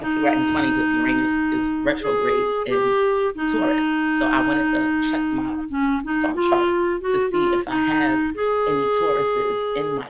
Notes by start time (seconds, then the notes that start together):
0.00 D#4
2.00 G#4
2.67 G4
3.35 D#4
5.68 C#4
6.03 D#4
6.34 F4
7.00 F#4
7.30 F4
7.67 D#4
8.34 G#4